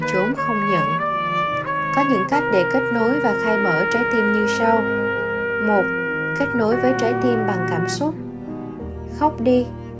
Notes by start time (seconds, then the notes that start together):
0.00 B4
0.36 C#5
0.99 D5
1.65 C#5
2.32 A#4
6.71 F#4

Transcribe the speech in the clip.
trốn không nhận. Có những cách để kết nối và khai mở trái tim như sau một, kết nối với trái tim bằng cảm xúc. Khóc đi,